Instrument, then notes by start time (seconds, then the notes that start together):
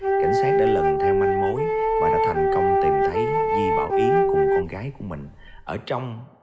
flute
0.00 G4
1.56 A4
2.33 G4
3.13 A4
3.88 G4